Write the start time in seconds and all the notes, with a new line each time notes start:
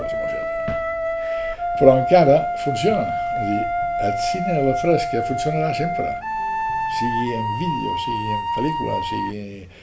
0.00 E5
1.57 F5
6.20 A5
7.24 A#5